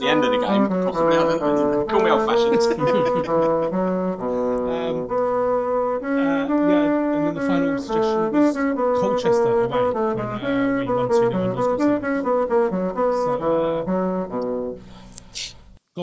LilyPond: \new Staff \with { instrumentName = "bassoon" } { \time 4/4 \tempo 4 = 130 b4 g8 fis8 e4 d4 | a4 ais4 b4 e4 | fis4 b,2 b4~ | b4 cis'4 d'2 |
cis'4 a4 d'8 cis'8 b4 | ais4 b8 a8 gis8 cis'4 b8 | ais8 fis8 b8 d'8 cis'8 b8 ais8 fis8 | b4 e4 fis4 b,4 | }